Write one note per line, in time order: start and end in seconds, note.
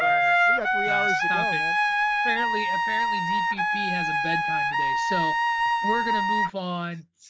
0.00 0.59 F5
0.64 1.19 F#5
1.19 2.36 G#5
2.36 3.54 A#5
3.56 4.72 G#5
4.72 6.48 A#5